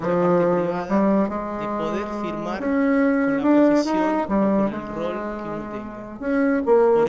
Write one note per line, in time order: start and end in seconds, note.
0.00 0.85 F3
0.89 1.29 G3
1.29 2.57 G#3
2.58 3.42 C#4
3.42 3.84 D4
3.84 4.27 D#4
4.28 4.70 G3
4.70 6.19 G#3
6.19 6.62 C#4
6.65 7.07 A#3